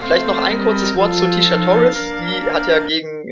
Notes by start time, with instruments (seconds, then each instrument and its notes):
0.00 cello A3, viola C4, trumpet C5, oboe F5
0.48 cello G3, trumpet A#4, oboe D#5
0.94 cello F3, viola F4, trumpet A4, oboe F5
1.45 viola D#4
1.92 cello A#3, viola D4, trumpet A#4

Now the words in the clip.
vielleicht noch ein kurzes Wort zu Tisha Torres. Die hat ja gegen